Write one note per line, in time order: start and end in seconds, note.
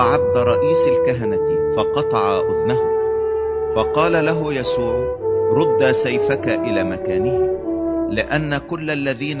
0.00 1.19 B4
1.21 4.62 A4
4.62 5.20 B4
5.20 6.09 A4
6.10 6.38 G#4
6.38 6.98 E4
7.00 7.60 F#4
7.62 8.21 E4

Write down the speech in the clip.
عبد رئيس الكهنة فقطع أذنه. فقال له يسوع رد سيفك إلى مكانه. لأن كل الذين